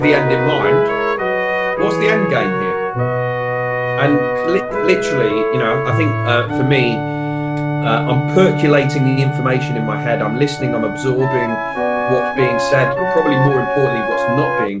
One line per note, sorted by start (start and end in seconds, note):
0.00 0.26 B3
0.00 0.56 D#4
0.00 0.58 F#4
0.00 0.88 B4
0.26 0.55 A#3
0.58 1.18 G#3
0.58 1.18 E4
0.58 0.87 G#4
0.88 1.17 A#4
0.88 1.17 C#5
1.17 1.76 F#3
1.17 1.76 F#4
1.17 2.35 B4
1.17 1.76 D#5
1.76 2.35 E3
1.76 2.33 G#4
1.76 2.95 C#5
2.33 2.94 F#3
2.33 4.68 F#4
2.33 2.95 A#4
2.94 4.11 B2
2.94 5.29 B4
2.94 4.73 D#5
4.11 4.69 B3
4.70 5.29 G#3
4.70 6.45 E4
4.70 5.29 B4
5.29 5.88 A3
5.29 11.75 A4
5.29 6.46 C#5
5.88 6.46 A2
6.45 10.58 D3
6.45 11.16 D4
6.45 11.19 F#5
10.58 11.16 D4
11.16 11.75 C#4
11.16 11.75 E4
11.16 11.48 A5
11.48 12.95 G#5
11.75 12.34 B3
11.75 12.33 F#4
11.75 12.34 D5
12.34 12.93 C#4
12.34 12.96 F4
12.34 13.23 C#5
12.95 13.53 F#3
12.95 14.09 F#4
12.95 13.49 A5
13.23 13.52 C5
13.49 14.69 C#4
13.49 14.41 C#5
13.49 14.67 G#5
14.09 14.68 F4
14.41 14.69 B4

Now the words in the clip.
the end in mind what's the end game here? And li- literally, you know, I think uh, for me, uh, I'm percolating the information in my head. I'm listening. I'm absorbing what's being said. Probably more importantly, what's not being